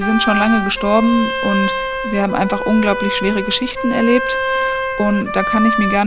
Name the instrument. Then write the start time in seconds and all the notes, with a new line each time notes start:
oboe
0.00 G4
0.75 C5
2.28 B4
3.74 C5
5.25 D5